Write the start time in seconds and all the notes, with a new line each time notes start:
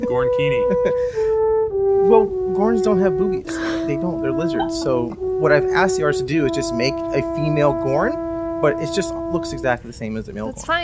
0.00 B4
1.13 A4
1.69 G4
2.27 F#4
3.45 E4
5.17 F#4
6.31 E4